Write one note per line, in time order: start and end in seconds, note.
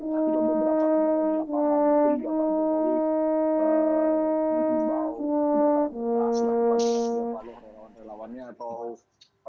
0.00 1.46 D#4
1.46 2.18 D4
2.18 5.14 D#4
5.18 5.92 D4
5.92 7.40 A#3